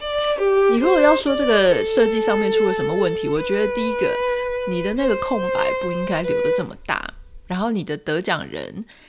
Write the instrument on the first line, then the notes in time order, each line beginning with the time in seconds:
violin
0.00 D5
0.38 G4
0.80 C5
1.26 D5
1.69 A4
3.36 B4
4.97 C5
6.23 B4